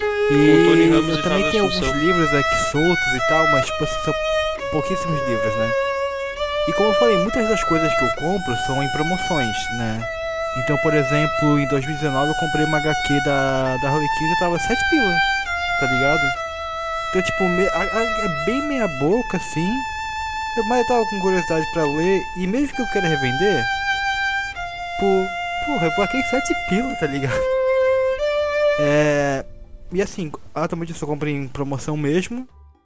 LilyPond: \new Staff \with { instrumentName = "violin" } { \time 4/4 \tempo 4 = 66 gis'4 dis''4 e''4 fis''8 e''8 | dis''4 cis''2 d''4 | e''4 fis''2 e''4~ | e''4 fis''2 a''4 |
g''4 f''4 e''2~ | e''4 a''2.~ | a''4 g''2 f''4~ | f''2 c''4 d''4 | }